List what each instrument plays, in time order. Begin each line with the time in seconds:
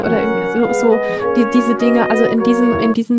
0.00 tuba F#3, trombone C#4, horn A#4, trumpet F#5
0.59 tuba G#3, trombone B3, horn G#4, trumpet F5
0.91 trumpet D#5
1.19 tuba A#3, trombone C#4, trumpet C#5
1.50 horn F#4
1.79 tuba B3, trumpet D#5
2.11 trombone B3
2.37 tuba F#3, trombone A#3, trumpet C#5
2.66 horn E4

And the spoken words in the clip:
oder irgendwie so, so die, diese Dinge, also in diesem, in diesen